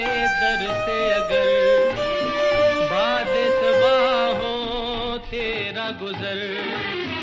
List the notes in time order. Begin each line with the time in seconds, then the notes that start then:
0.00 G5
0.65 D#5
1.30 C5
1.96 D5
3.25 C5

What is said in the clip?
दर से अगर बाद हो तेरा गुजर।